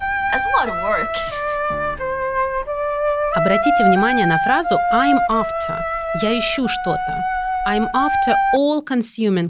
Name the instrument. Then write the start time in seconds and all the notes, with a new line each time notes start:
flute
0.00 G5
0.65 E5
1.30 D5
1.98 C5
2.66 D5
3.31 E5
3.62 F5
3.94 G5
4.62 F5
5.28 E5
6.62 F#5
7.93 G5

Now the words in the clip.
that's a lot of work. Обратите внимание на фразу I'm after. Я ищу что-то. I'm after all-consuming